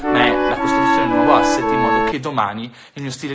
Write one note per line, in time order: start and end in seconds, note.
0.00 0.54 D4
0.00 0.56 F#4
0.00 0.27 A4
0.00 0.26 F#5
0.27 0.54 B4
0.27 0.57 G#5
0.55 1.08 C#4
0.55 2.12 E4
0.55 1.08 C#5
0.55 1.06 A5
1.06 1.61 D4
1.06 1.59 B4
1.06 1.58 G#5
1.59 2.12 A3
1.59 2.12 C#5
1.59 2.12 A5